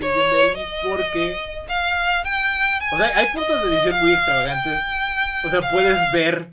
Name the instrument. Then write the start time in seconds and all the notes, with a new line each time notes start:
violin
0.02 C#5
0.55 D#5
1.68 F5
2.24 G5
2.80 G#5
3.37 D#5
3.90 F5
4.49 G5
5.61 F5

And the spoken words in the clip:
edición de Elvis porque. O sea, hay puntos de edición muy extravagantes. O sea, puedes ver